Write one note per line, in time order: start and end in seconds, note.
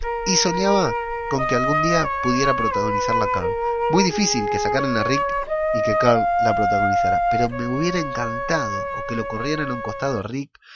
0.02 1.37 A#4
1.37 2.03 D#5
2.03 2.71 C#5
2.71 3.39 B4
3.40 4.08 A#4
4.08 4.76 G#4
4.76 5.45 C#5
5.47 6.12 D#5
6.12 7.48 F5
7.50 10.23 C#5